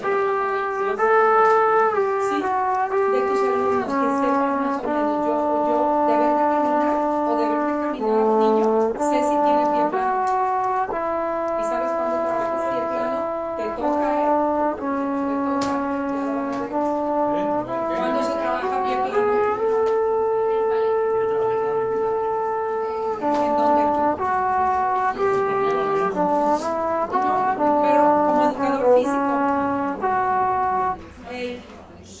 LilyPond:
\new Staff \with { instrumentName = "trombone" } { \time 4/4 \tempo 4 = 62 g'4 a'4 g'8 fis'8 g'4 | cis'4 d'2.~ | d'16 a4 d'4 fis'4 e'8.~ | e'2~ e'16 d'4 cis'8.~ |
cis'4~ cis'16 d'4 e'4 fis'8 gis'16~ | gis'16 a'2.~ a'8. | d'4 fis'4 g'4 d'8 e'8 | fis'8 d'4 cis'16 b16 cis'4 fis'4 | }